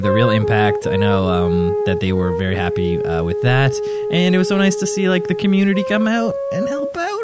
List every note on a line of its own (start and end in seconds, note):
0.01 0.40 C5
0.40 0.81 G#4
0.83 1.22 A#4
1.22 2.03 G#4
2.05 2.46 A#4
2.47 5.70 G#4
5.70 6.11 C5
6.13 6.94 C#5